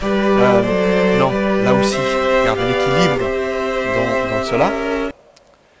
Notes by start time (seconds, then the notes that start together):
0.01 G3 G4 B4 D5
0.61 F#3 A4 C5
1.27 G3 G4 B4
1.90 C4 C5 E5
2.55 B3 D5 F5
3.17 C4 C5 E5
4.45 C#4 A#4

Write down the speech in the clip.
Euh, non, là aussi, garde un équilibre dans, cela.